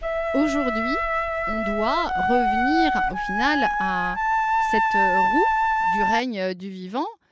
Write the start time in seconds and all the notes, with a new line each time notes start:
0.01 E5
2.06 F#5
3.12 G#5
4.15 A5